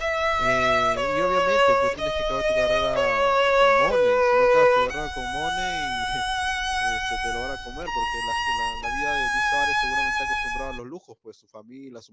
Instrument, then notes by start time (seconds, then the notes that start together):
violin
0.00 E5
0.96 C#5
1.98 D#5
2.95 C#5
3.90 B4
4.89 F#5
7.86 A#5
8.83 G#5